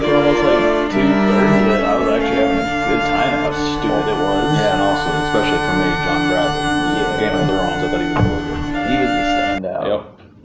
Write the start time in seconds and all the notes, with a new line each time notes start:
0.00 A#3 D4 F4 D5
0.46 A3
0.90 G3 A#4 E5
1.74 A3 C#4 A4
2.20 F5
2.64 D3 D4
3.50 F#5
8.71 D4 F5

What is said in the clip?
for almost like two thirds of it, I was actually having a good time at how stupid it was. Yeah, and also, especially for me, John Bradley. It was Yeah. Game of Thrones, I thought he was really good in the movie. He was the standout.